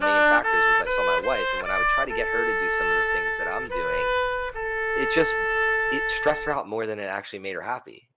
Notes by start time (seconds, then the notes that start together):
0.00 D4
0.43 A4
0.85 B4
1.22 C5
1.65 D5
2.09 A4
3.69 B4
4.54 A4